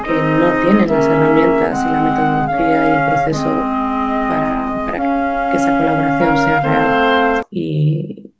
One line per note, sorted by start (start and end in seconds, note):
0.00 0.87 C4
0.00 0.87 D#4
0.00 6.16 G#4
0.00 0.85 D#5
0.87 1.69 A#3
0.87 1.68 C#4
0.87 1.69 E5
1.68 2.49 G#3
1.68 2.49 C4
1.68 2.46 F#5
2.46 3.30 C#4
2.46 3.31 C#4
2.46 3.29 F5
3.30 4.95 G#3
3.30 4.95 C4
3.30 4.95 D#5
4.95 6.59 C#4
4.95 6.60 C#4
4.95 7.42 F5
6.19 6.60 A#4
6.61 7.42 A3
6.61 7.42 C4
6.61 7.42 C5